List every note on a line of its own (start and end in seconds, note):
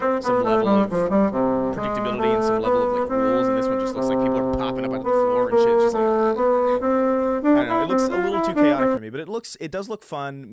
0.00 0.20 C4
0.23 0.44 B3
0.44 0.64 A3
0.64 0.86 G3
0.90 1.09 F3
1.09 1.31 G3
1.31 1.75 C3
1.76 2.17 G#3
2.17 2.60 A3
2.62 3.06 B3
3.08 3.94 C4
3.94 5.03 C3
5.03 5.46 B3
5.50 5.92 A#3
5.92 6.35 A3
6.35 6.79 B3
6.80 7.42 C4
7.42 7.64 D4
7.68 7.88 E4
7.88 8.09 C4
8.09 8.31 F4
8.31 8.53 E4
8.54 8.76 D4
8.77 8.97 C4